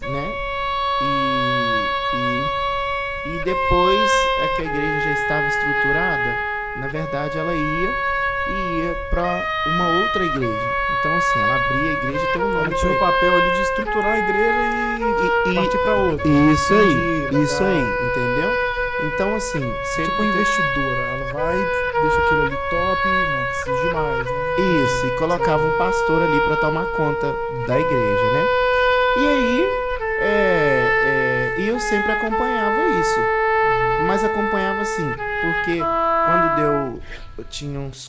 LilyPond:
\new Staff \with { instrumentName = "oboe" } { \time 4/4 \tempo 4 = 52 cis''2. c''4 | gis'2 cis''2 | dis''4 cis''4. c''16 ais'16 c''4 | gis'4 ais'8 b'8 cis''4 b'4~ |
b'4 cis''4. b'8 ais'8 cis''8~ | cis''8 b'16 ais'16 b'4 ais'2 | b'2 a'4. gis'8 | a'2~ a'8 gis'8 e'4 | }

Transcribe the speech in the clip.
né? E, e, e depois é que a igreja já estava estruturada, na verdade, ela ia e ia para uma outra igreja. Então, assim, ela abria a igreja, tem um nome Ela tinha o pra- papel ali de estruturar a igreja e, E- e- partir pra outra. Isso Entendi, aí, isso aí, entendeu? Então, assim, É sempre tipo uma investidora. Ela vai, deixa aquilo ali top, não preciso de mais, né? Isso, Entendi. e colocava um pastor ali para tomar conta Uhum. da igreja, né? E aí É, é, e eu sempre acompanhava isso. Uhum. Mas acompanhava assim, porque quando deu. Eu tinha uns